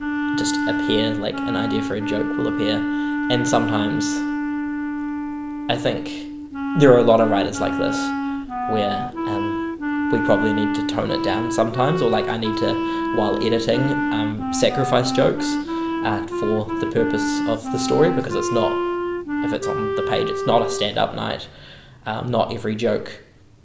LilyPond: \new Staff \with { instrumentName = "clarinet" } { \time 4/4 \tempo 4 = 92 d'2 cis'4 d'4~ | d'1~ | d'2 cis'4 d'8 cis'8~ | cis'4 b4 e'4 d'4~ |
d'4 e'4 fis'4 e'4~ | e'4 d'4 c'8 b8 c'8 d'8 | e'4 f'8 e'8 d'4 c'4 | f'4. d'8 g'2 | }